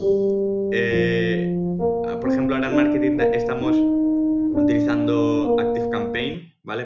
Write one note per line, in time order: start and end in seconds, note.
0.00 0.91 G3
0.92 1.79 F3
1.79 2.23 A#3
2.23 2.69 C4
2.71 3.17 D4
3.18 3.60 A#3
3.60 4.51 D#4
4.53 5.43 D4
5.43 6.34 A#3